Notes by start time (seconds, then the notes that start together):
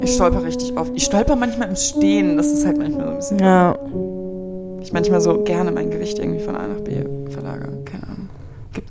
0.00 B3
0.97 C#4
1.93 D4
2.92 C#4
3.92 F#3
4.93 G#3
6.89 C#3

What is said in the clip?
Ich stolper richtig oft. Ich stolper manchmal im Stehen. Das ist halt manchmal so ein bisschen. dumm. Ja, Ich manchmal so gerne mein Gewicht irgendwie von A nach B verlagere. Keine Ahnung. Gibt